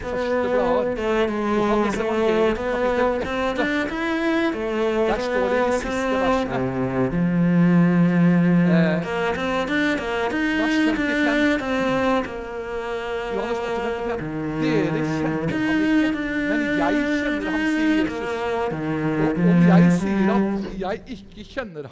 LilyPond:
\new Staff \with { instrumentName = "cello" } { \time 4/4 \tempo 4 = 93 b4. a8 gis4 a4 | b4 c'8 d'8 e'4 a4 | b4 c'4 c4 f4~ | f2 ais8 c'8 d'8 ais8 |
dis'4 d'4 c'4 ais4~ | ais2 dis2 | dis'4 d'2 dis'4 | ais4 dis4 f4 g4 | }